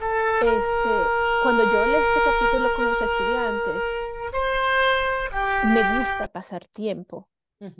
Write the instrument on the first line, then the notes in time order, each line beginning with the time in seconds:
oboe
0.00 A4
0.45 A#4
4.32 C5
5.32 G4